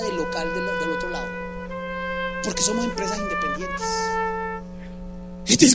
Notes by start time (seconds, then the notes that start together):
0.00 B4
1.69 C5
2.53 B4
2.95 A4
3.16 D5
3.59 C#5
3.79 A4